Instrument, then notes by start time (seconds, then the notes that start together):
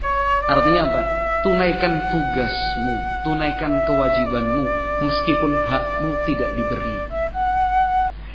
flute
0.02 C#5
0.41 D5
0.83 E5
1.62 F#5
3.66 E5
4.25 D5
7.09 E5
7.31 F#5